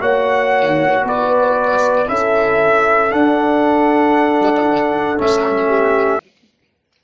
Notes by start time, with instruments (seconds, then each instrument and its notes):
0.00 tuba A#3, trombone F#4, horn C#5, trumpet F#5
1.04 tuba B3, horn B4, trumpet D5
2.06 tuba C#4, trombone E4, horn A4, trumpet E5
3.10 trombone D4, tuba D4, trumpet F#5
5.17 tuba A3, trombone C#4, trumpet E5
5.67 horn G4